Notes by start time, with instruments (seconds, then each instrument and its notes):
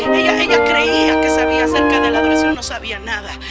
0.00 tuba C4, trombone D#4, horn G4, trumpet D#5
0.23 horn D#4, trombone G#4
0.46 tuba A#3, trombone D4, horn A#4, trumpet F5
0.86 trombone D#4, tuba D#4, trumpet G5
1.70 tuba D4, trombone F4, trumpet G#5
2.12 tuba D#4, trombone D#4, trumpet G5